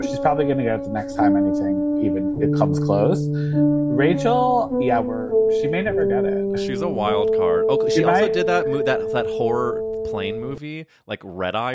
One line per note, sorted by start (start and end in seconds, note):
0.00 1.17 C#4
1.17 2.34 D4
2.36 3.52 D3
3.52 4.11 D4
4.11 4.70 C#4
4.70 5.28 B3
5.28 5.87 A3
5.87 7.03 G3
7.03 10.56 A3